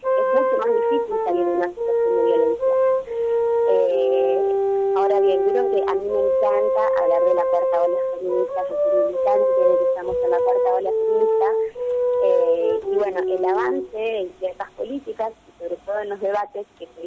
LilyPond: \new Staff \with { instrumentName = "horn" } { \time 4/4 \tempo 4 = 138 c''4. ais'4 a'8 f'4 | ais'2 c''4 ais'4~ | ais'4 g'2.~ | g'2 c''2~ |
c''2. b'8 cis''8 | d''4 c''2 b'4~ | b'4 a'2 b'4~ | b'4 a'8 g'8 fis'2 | }